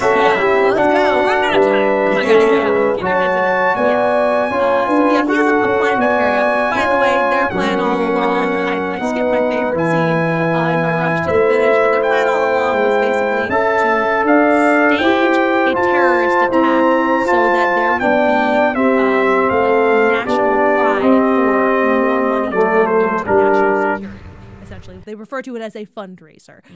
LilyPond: <<
  \new Staff \with { instrumentName = "trumpet" } { \time 4/4 \tempo 4 = 80 e''4 fis''4 e''2 | a''4 gis''2 fis''4 | gis''2 fis''2~ | fis''4 gis''2 e''4 |
g''2 a''4 f''4 | g''4 a''4 ais''4 a''4 | g''4 e''4 f''4 d''4 | dis''2 d''8 c''8 ais'4 | }
  \new Staff \with { instrumentName = "horn" } { \time 4/4 a'8 g'8 fis'4 b'4 a'8 b'8 | cis''4 d''4 cis''8 b'8 a'4 | d''4 cis''4 ais'2 | b'2. c''4~ |
c''2 e''4 d''4 | c''1 | d''4 g'4 a'4 g'4~ | g'2 a'4 g'4 | }
  \new Staff \with { instrumentName = "trombone" } { \time 4/4 fis'8 e'8 d'2 cis'4 | fis'2 f'4 fis'4~ | fis'4 f'4 cis'2 | dis'4 e'2.~ |
e'2 a'2 | g'4 f'4 c'4 f'4 | d'4 c'2 d'4 | c'2 a4 d'4 | }
  \new Staff \with { instrumentName = "tuba" } { \time 4/4 cis'4 d'4 g4 a8 gis8 | fis4 b4 cis'8 d'4 cis'8 | b4 cis'4 fis2 | b4 e2 a4~ |
a4 gis4 cis'4 d'4 | e'4 f'4 e'4 f'4 | b4 c'4 a4 b4 | c'2 fis4 g4 | }
>>